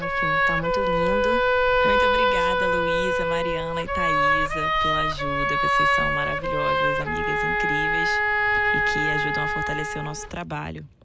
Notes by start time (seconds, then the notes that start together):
0.00 C#5
0.62 B4
3.87 C#5
4.49 D#5
5.18 C#5
6.42 C5
7.04 G#4